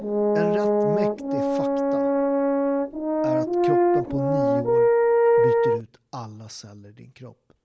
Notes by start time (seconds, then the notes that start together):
0.00 G#3
1.17 C#4
2.93 D#4
3.46 F4
4.07 C#4
4.64 A#4